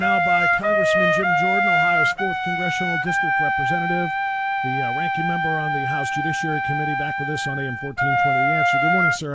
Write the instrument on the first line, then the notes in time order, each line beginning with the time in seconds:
trumpet
0.00 F5
0.62 D#5
1.22 F5
2.17 F#5
3.05 G5
7.97 F5